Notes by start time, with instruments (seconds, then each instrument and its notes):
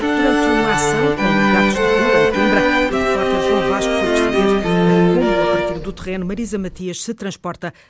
0.00 cello D4, viola D4, violin A4 F#5
0.59 cello D3
1.16 cello G3, violin B4 G5
1.73 cello A3, viola A4, violin C5 F#5
2.30 cello B3, viola D4, violin B4 G5
2.89 viola C4, cello C4, violin G4 E5
3.18 violin D#5
3.76 cello A#3
4.03 cello A3, violin F4
4.32 cello G3, violin G4
4.63 cello F3, viola F4, violin A4
5.19 cello A#3, violin A#4 D5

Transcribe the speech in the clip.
Durante uma ação com gatos de rua em Coimbra, o repórter João Vasco foi perceber eh, como, a partir do terreno, Marisa Matias se transporta